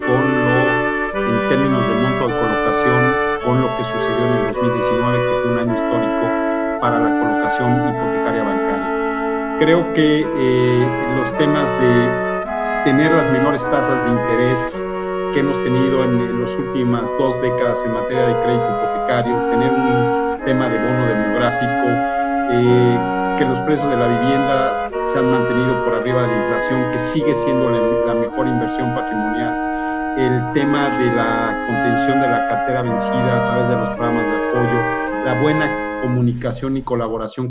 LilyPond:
<<
  \new Staff \with { instrumentName = "flute" } { \time 4/4 \tempo 4 = 53 d''4. e''8 fis''4 e''4 | d''4 e''4 fis''4 e''4~ | e''4 b'8 cis''8 dis''4 e''4 | dis''4 cis''2 dis''4 |
f''4 fis''4 dis''4 f''4 | fis''4 f''4 dis''2 | d''4 fis''2 gis''4 | f''4 dis''4 cis''4 c''4 | }
  \new Staff \with { instrumentName = "oboe" } { \time 4/4 a'4 b'8 cis''8 d''4 cis''4 | b'4 a'2.~ | a'4. gis'8 a'4 gis'4 | fis'8 gis'8 ais'2 b'4~ |
b'4 ais'4 gis'2 | ais'4 b'4 ais'4 gis'4 | ais'2. gis'4~ | gis'4 ais'4 gis'8 g'8 gis'4 | }
  \new Staff \with { instrumentName = "clarinet" } { \time 4/4 fis'4 g'4 a'4. g'8 | fis'4 e'4 d'4 cis'4~ | cis'4 e'4 fis'4 b8 cis'8 | dis'8 e'8 fis'2. |
gis'4 cis'4 dis'4 cis'4~ | cis'4 gis'4 fis'4 f'8 dis'8 | f'4 dis'2. | cis'4 ais4 dis'2 | }
  \new Staff \with { instrumentName = "bassoon" } { \time 4/4 d'4 g4 d4 a4 | b4 cis'4 d'4 a4~ | a4 gis4 fis4 gis8 ais8 | b4 fis2 b4 |
ais8 gis8 ais4 c'4 cis'4 | fis4 gis4 ais4 b4 | ais4 dis'2 c'4 | cis'4 g4 dis4 gis4 | }
>>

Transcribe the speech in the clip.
con lo, en términos de monto de colocación, con lo que sucedió en el 2019, que fue un año histórico para la colocación hipotecaria bancaria. Creo que eh, los temas de tener las menores tasas de interés que hemos tenido en, las últimas dos décadas en materia de crédito hipotecario, tener un tema de bono demográfico, eh, que los precios de la vivienda se han mantenido por arriba de la inflación, que sigue siendo la, mejor inversión patrimonial, el tema de la contención de la cartera vencida a través de los programas de apoyo, la buena comunicación y colaboración